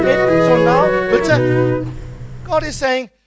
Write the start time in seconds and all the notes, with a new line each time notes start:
0.00 F#3 F#4 B4 D#5
0.26 E3 G#4
0.54 C#5
0.79 F#3 F#4
1.07 A#4
1.20 E4
1.29 B2 D#4 F#4 B4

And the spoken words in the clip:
met, so now bitter. God is saying,